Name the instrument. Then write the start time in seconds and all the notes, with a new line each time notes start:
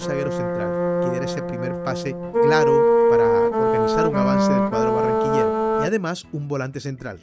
bassoon
0.00 F3
2.33 A#3
3.50 A3
4.12 G3
4.70 A3